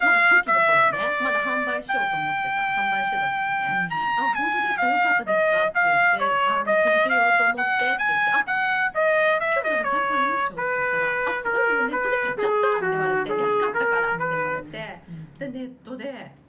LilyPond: \new Staff \with { instrumentName = "trumpet" } { \time 4/4 \tempo 4 = 131 f''4 e''4 d''2 | g''1~ | g''8 ais''4 gis''4 f''4 dis''8~ | dis''8 f''4 cis''4 dis''4 f''8~ |
f''8 fis''4 gis''4 fis''4 dis''8~ | dis''8 e''8 dis''8 cis''4. b'4~ | b'4 ais'4 b'4 gis'4 | fis'4 gis'4 ais'4 b'4 | }